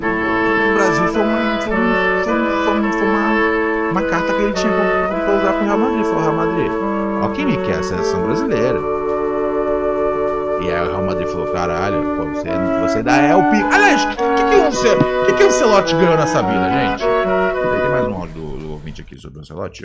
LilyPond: <<
  \new Staff \with { instrumentName = "flute" } { \time 4/4 \tempo 4 = 106 cis''4. d''8 e''4 d''4~ | d''4 cis''2 b'4 | dis''4 e''4 cis''2~ | cis''2. d''4~ |
d''1~ | d''2 e''4 fis''4 | gis''4 fis''4 dis''2 | gis''4 fis''4 e''4 dis''4 | }
  \new Staff \with { instrumentName = "oboe" } { \time 4/4 a'2 b'4 a'4 | b'4 a'2 b'4 | a'4 b'4 a'2~ | a'1~ |
a'1~ | a'1 | b'4 cis''4 b'2~ | b'4 ais'8 b'8 cis''8 ais'8 b'4 | }
  \new Staff \with { instrumentName = "clarinet" } { \time 4/4 e'2. fis'4 | e'1 | fis'4 e'2.~ | e'4 fis'4 g'8 e'8 fis'4~ |
fis'1~ | fis'2 e'4 d'4~ | d'4 cis'4 fis'2 | e'8 dis'8 cis'4 fis'2 | }
  \new Staff \with { instrumentName = "bassoon" } { \time 4/4 a,4 a4 gis4 fis4 | gis4 a2 gis4 | fis4 gis4 a2 | g4 fis4 a4 d4~ |
d1~ | d4 d'4 cis'4 d'4 | gis4 ais4 b4 b,4 | e4 fis8 gis8 ais8 fis8 b4 | }
>>